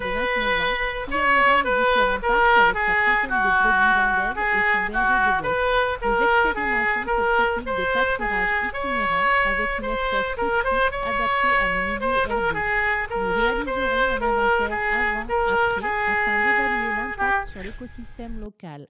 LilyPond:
\new Staff \with { instrumentName = "oboe" } { \time 4/4 \tempo 4 = 110 b'2 cis''4 b'4 | ais'4 gis'4 fis'2 | gis'4 fis'4 b'4 ais'4 | gis'4 ais'4 c''4 gis'4 |
cis''2 c''4 ais'8 c''8 | cis''2 c''8 ais'8 gis'4 | ais'4 c''4 ais'4 gis'4 | ais'4 gis'2~ gis'8 g'8 | }